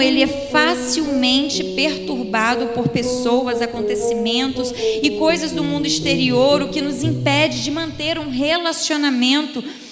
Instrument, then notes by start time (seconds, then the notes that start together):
tuba
0.00 D#4
0.25 C#4
0.50 B3
1.04 C#4
1.52 F#3
2.50 A#3
3.02 B3
3.48 A#3
3.76 G#3
3.99 A#3
4.55 B3
4.77 A3
5.03 G#3
5.26 F#3
5.51 E3
5.75 D#3
6.02 E3
6.24 C#3
6.51 F#3
7.02 B2